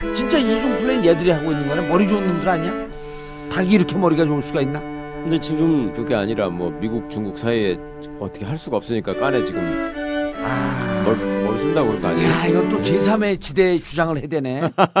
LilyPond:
<<
  \new Staff \with { instrumentName = "violin" } { \time 4/4 \tempo 4 = 145 e''2. fis''4~ | fis''4 e''2 fis''4~ | fis''1~ | fis''1~ |
fis''1~ | fis''2 d''4 e''4 | fis''4 e''4 d''4 b'4 | a'4 g'4 a'4 b'4 | }
  \new Staff \with { instrumentName = "violin" } { \time 4/4 b'4 a'2. | b'2 a'2~ | a'1~ | a'1~ |
a'1~ | a'1~ | a'2.~ a'8 g'8~ | g'8 fis'8 e'4 d'2 | }
  \new Staff \with { instrumentName = "viola" } { \time 4/4 e'8 b8 cis'8 d'8 e'8 cis'8 d'4~ | d'2 cis'4 d'4~ | d'1~ | d'1~ |
d'1~ | d'2 fis'4 e'4 | d'4 cis'4 d'2~ | d'8. c'16 b4 a4 g4 | }
  \new Staff \with { instrumentName = "cello" } { \time 4/4 gis4 a8 b8 cis'8 a8 d'8 cis'8 | b8 a8 g4 a4 d4~ | d1~ | d1~ |
d1~ | d2 d'4 cis'4 | d'4 a8 g8 fis4 g4 | d4 e4 fis4 g4 | }
>>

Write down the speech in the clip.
진짜 이중 플레이는 얘들이 하고 있는 거네. 머리 좋은 놈들 아니야? 닭이 이렇게 머리가 좋을 수가 있나? 근데 지금 그게 아니라 뭐 미국 중국 사이에 어떻게 할 수가 없으니까 깐에 지금 아, 뭘, 뭘 쓴다고 그런 거 아니에요? 야 이건 또 제3의 지대 주장을 해대네.